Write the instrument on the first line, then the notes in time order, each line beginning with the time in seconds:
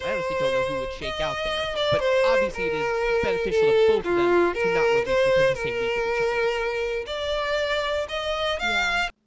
violin
0.00 C5
1.01 D#5
1.76 D5
1.99 C5
2.54 A#4
3.50 A4
4.04 F4
4.54 A#4
5.05 C5
5.54 A#4
7.06 D5
8.09 D#5
8.59 F5